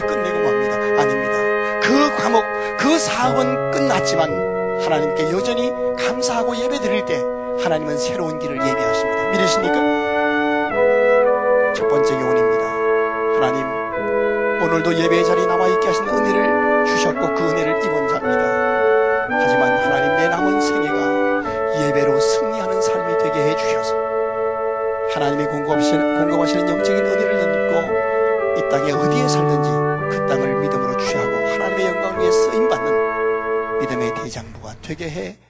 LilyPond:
<<
  \new Staff \with { instrumentName = "trumpet" } { \time 4/4 \tempo 4 = 56 dis''2. e''4~ | e''4 dis''2. | e''4 fis''4 e''8 d''8 cis''4~ | cis''4 b'4 cis''4 d''4 |
e''4 fis''4 g''4 fis''4 | e''1 | fis''8 e''2~ e''8 d''4~ | d''4 e''4 cis''2 | }
  \new Staff \with { instrumentName = "horn" } { \time 4/4 c''2. cis''4 | ais'4 b'2. | a'2 b'4 a'4~ | a'4 b'4. a'8 gis'4 |
a'4 cis''4 b'4 a'8 b'8 | cis''1 | d''2 cis''4 a'4 | b'2 a'2 | }
  \new Staff \with { instrumentName = "trombone" } { \time 4/4 gis'1 | fis'1 | e'4 d'4 b4 e'4~ | e'2. d'4 |
cis'8 e'8 a'4 d'8 e'8 fis'8 g'8 | a'1~ | a'4 b'4 a'8 g'8 fis'4 | g'4 e'2. | }
  \new Staff \with { instrumentName = "tuba" } { \time 4/4 gis2. cis4 | fis4 b2. | cis'4 d'4 gis4 a4~ | a4 gis4 a4 b4 |
cis'4 b8 a8 b8 cis'8 d'4 | a1 | d'4 g4 a4 d4 | g4 gis4 a2 | }
>>